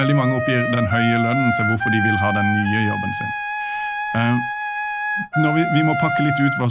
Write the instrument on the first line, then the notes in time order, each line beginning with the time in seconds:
trumpet
0.00 D#5
0.89 F5
1.79 G5
2.64 G#5
5.32 F5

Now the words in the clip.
veldig mange oppgir den høye lønnen til hvorfor de vil ha den nye jobben sin. Vi, vi, må pakke litt ut hva